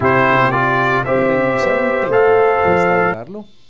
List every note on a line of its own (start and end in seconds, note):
0.00 1.04 C3
0.00 0.52 E4
0.00 1.04 G4
0.00 0.51 C5
0.51 1.05 F4
0.51 1.04 D5
1.04 1.59 C4
1.04 2.11 G4
1.04 3.14 C5
1.04 2.10 E5
1.60 2.07 B3
2.07 2.60 A3
2.07 3.14 A4
2.07 3.14 F5
2.64 3.14 F3